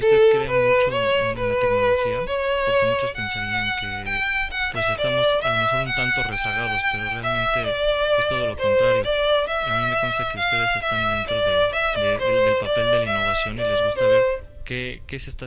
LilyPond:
\new Staff \with { instrumentName = "violin" } { \time 4/4 \tempo 4 = 133 a'4 b'4 cis''4 b'4~ | b'4 cis''2 fis''4~ | fis''4 g''4 fis''8 e''8 d''4 | e''4 fis''4 g''2 |
e''4 d''2 c''4 | d''4 e''2 f''4 | e''4 d''4 e''8 d''8 c''4 | d''4 e''4 d''4 c''4 | }